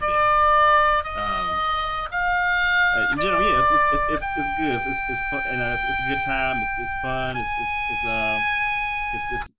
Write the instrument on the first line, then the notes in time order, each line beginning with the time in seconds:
oboe
0.00 D5
1.03 D#5
2.11 F5
3.17 D5
4.21 G5
7.34 G#5